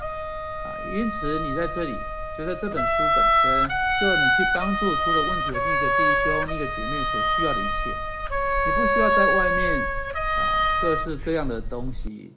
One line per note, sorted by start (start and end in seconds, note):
0.00 2.76 D#5
2.76 3.68 E5
3.68 4.59 F#5
4.59 5.51 D#5
5.53 6.45 C#5
6.47 8.30 D#5
8.30 10.14 C#5
10.14 11.06 D#5